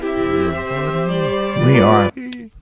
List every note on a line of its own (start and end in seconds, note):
0.00 1.07 C4
0.00 0.53 E4
0.00 0.53 G4
0.00 1.08 E5
0.54 1.57 G4
0.54 1.59 C5
1.07 2.10 G3
1.07 2.10 D5
1.57 2.10 F4
1.57 2.10 B4